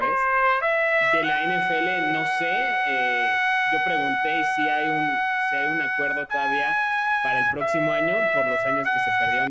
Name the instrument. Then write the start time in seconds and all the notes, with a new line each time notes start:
trumpet
0.00 C5
0.61 E5
1.23 F#5
6.29 G#5
7.59 E5
8.84 F#5